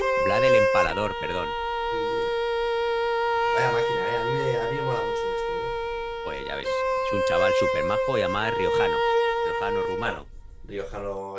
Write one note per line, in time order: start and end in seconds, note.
0.00 0.88 C5
0.89 6.63 A#4
6.63 8.39 C5
8.39 10.16 A#4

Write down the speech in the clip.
Vlad el Empalador, perdón. Sí, sí. Vaya máquina, ¿eh? A mí, me, a mí me mola mucho este, ¿eh? Pues ya ves, es un chaval súper majo y además riojano, riojano rumano. Riojano,